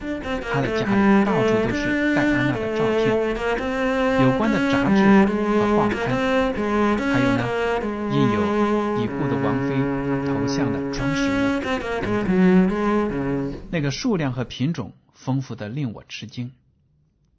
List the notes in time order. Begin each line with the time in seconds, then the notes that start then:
0.00 D4
0.24 C4
0.42 A#3
0.65 A3
0.86 G3
1.26 A3
1.70 D4
2.54 A3
3.36 A#3
3.58 C4
4.44 C#4
4.86 G3
5.27 G#3
5.93 A#3
6.09 C4
6.56 G#3
6.98 C#4
7.39 A#3
7.81 G#3
9.07 C#3
10.98 C#4
11.64 C4
11.81 A#3
12.04 G#3
12.27 F#3
12.68 G#3
13.09 C#3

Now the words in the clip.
他的家里到处都是戴安娜的照片，有关的杂志和报刊，还有呢印有已故的王妃。头像的装饰物等等，那个数量和品种丰富的令我吃惊。